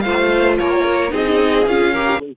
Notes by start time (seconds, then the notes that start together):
0.00 A3 F4 C5 F5
0.58 A#3 A#4 C#5
1.09 C4 D#4 G#4 D#5
1.66 C#4 F4 F5
1.93 G4 A#4